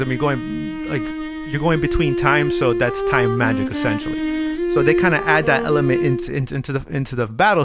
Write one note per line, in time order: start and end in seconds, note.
0.00 1.71 D#4
1.72 2.85 F4
2.85 3.39 G4
3.39 3.68 C4
3.72 4.01 D4
4.01 4.57 D#4
4.57 5.14 F4
5.14 5.42 G4
5.42 5.70 A#3
5.70 6.27 F4